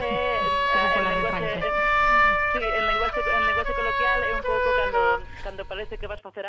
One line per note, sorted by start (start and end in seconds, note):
0.00 1.55 C#5
1.60 2.61 D5
2.61 3.12 E5
3.12 3.64 D5
3.64 4.42 C#5
4.43 4.92 B4
4.92 5.18 A#4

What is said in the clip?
é en, en lenguaxe en, sí, en lenguaxe en lenguaxe coloquial é un pouco cando cando parece que vas facer